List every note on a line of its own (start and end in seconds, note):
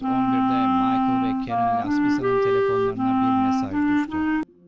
0.00 1.47 C4
1.47 1.84 A#3
1.84 2.20 D4
2.20 2.94 G4
2.94 3.68 C4
3.69 4.06 D4
4.07 4.43 D#4